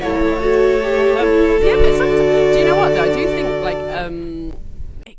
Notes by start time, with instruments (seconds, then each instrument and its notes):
0.00 cello A3, viola E4, violin A4 C#5
0.40 viola F#4
0.82 viola G4
1.20 viola E4
1.59 cello D3, viola F#4, violin D5